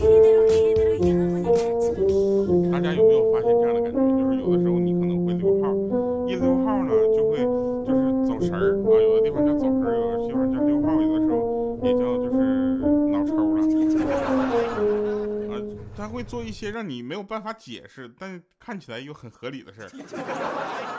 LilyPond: \new Staff \with { instrumentName = "tuba" } { \time 4/4 \tempo 4 = 122 a2 f4 ais4 | g4 f4 a4 ais4 | c'4 f2 g4 | b4 c'4 a4 b4 |
c'4 f8 g8 a4 d'8 c'8 | ais4 c'8 d'8 dis'4 ais4 | b4 c'4 d'4 dis'4~ | dis'8 cis'8 c'8 ais8 gis2 | }